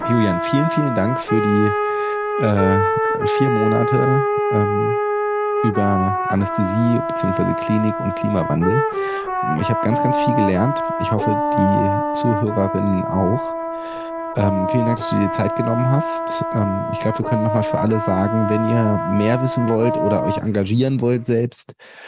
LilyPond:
\new Staff \with { instrumentName = "trombone" } { \time 4/4 \tempo 4 = 94 e'2 gis'2 | a'4 gis'2.~ | gis'4 fis'4 e'2~ | e'4. a'8 g'8 fis'8 e'8 d'8~ |
d'8 e'4 d'2 e'8~ | e'2~ e'8 dis'4 e'8~ | e'2. dis'4 | e'2. dis'4 | }